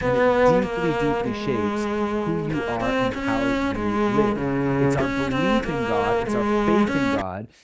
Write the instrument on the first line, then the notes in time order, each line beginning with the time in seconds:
cello
0.01 B3
0.62 A#3
1.24 G#3
2.53 A#3
2.80 C4
3.14 C#4
3.75 G#3
4.36 C#3
5.01 C#4
5.31 C4
5.64 A#3
6.26 G#3
6.87 C#4